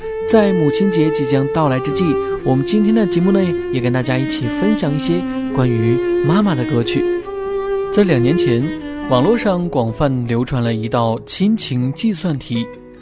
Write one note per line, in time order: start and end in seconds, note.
0.00 1.60 A4
1.60 2.40 G4
2.40 4.00 F4
4.03 4.41 D#4
4.41 4.81 D4
4.83 5.61 C4
5.61 6.41 F4
6.42 6.82 D#4
6.83 7.23 F4
7.24 8.03 G4
8.03 8.61 F4
8.61 8.79 D#4
8.79 9.60 D4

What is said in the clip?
在母亲节即将到来之际，我们今天的节目呢，也跟大家一起分享一些关于妈妈的歌曲。在两年前，网络上广泛流传了一道亲情计算题，